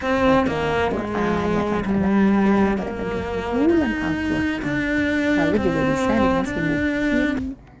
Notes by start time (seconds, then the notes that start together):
0.01 C4
0.46 A#3
0.91 G#3
1.85 G3
2.77 A#3
3.69 D#4
4.62 D4
5.56 C4
6.44 D4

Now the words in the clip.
uh, tilawah Quran ya kan karena bulan Ramadan adalah bulan Al-Quran. Lalu juga bisa dengan sibukin